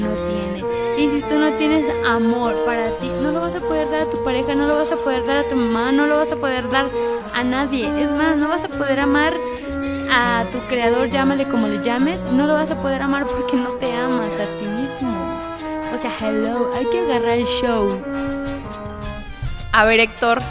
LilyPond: \new Staff \with { instrumentName = "bassoon" } { \time 4/4 \tempo 4 = 100 f4 ais4 a4 ais4 | dis4 f4 ais2~ | ais2. b8 ais8 | gis4 d'4 dis'8 cis'8 b4 |
cis'4 fis8 gis8 ais8 fis8 cis'4 | fis2 b4 e4~ | e4 e'4 dis'4 cis'8 b8 | ais4 b4 cis'4 gis4 | }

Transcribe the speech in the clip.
no tiene. Y si tú no tienes amor para ti, no lo vas a poder dar a tu pareja, no lo vas a poder dar a tu mamá, no lo vas a poder dar a nadie. Es más, no vas a poder amar a tu creador, llámale como le llames, no lo vas a poder amar porque no te amas a ti mismo. O sea, hello, hay que agarrar el show. A ver, Héctor,